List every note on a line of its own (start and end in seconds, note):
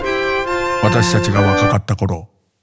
0.00 0.44 E4
0.00 0.45 G4
0.00 1.30 C5
0.00 0.46 G5
0.44 0.87 F4
0.44 1.32 F4
0.44 1.33 A5
0.87 1.31 F3
1.32 1.72 B3
1.32 1.72 D4
1.32 1.72 D5
1.32 1.72 G5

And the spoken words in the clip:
私たちが若かった頃、